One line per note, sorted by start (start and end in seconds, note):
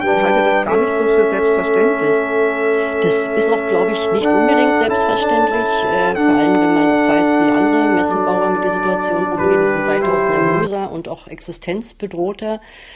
0.00 0.66 G3
0.00 0.66 D4
0.00 0.68 B4
0.00 0.65 G5
0.66 4.19 A3
0.66 4.21 C#4
0.66 9.39 A4
0.66 4.23 E5
4.19 4.84 D4
4.19 4.87 D4
4.19 4.88 F#5
4.87 6.16 C#4
4.87 5.19 E4
4.87 6.14 A5
5.19 5.50 D4
5.50 6.14 E4
6.14 10.00 D4
6.14 8.08 D4
6.14 8.08 F#5
8.08 9.37 F#3
8.08 9.37 D5
9.37 10.02 G3
9.37 10.67 G4
9.37 10.01 B4
10.00 10.34 F#3
10.00 10.64 E4
10.00 10.66 C5
10.34 10.66 E3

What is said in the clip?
halte das gar nicht so für selbstverständlich. Das ist auch, glaube ich, nicht unbedingt selbstverständlich, äh, vor allem wenn man auch weiß, wie andere Messebauer mit der Situation umgehen. Die sind weitaus nervöser und auch existenzbedrohter.